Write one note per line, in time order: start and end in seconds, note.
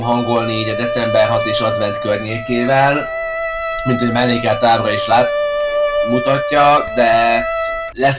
0.01 2.27 D5
2.28 4.50 E5
4.50 6.76 D5
6.77 7.90 E5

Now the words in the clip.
hangolni így a december 6 és advent környékével, mint hogy mellékelt tábra is lát, mutatja, de lesz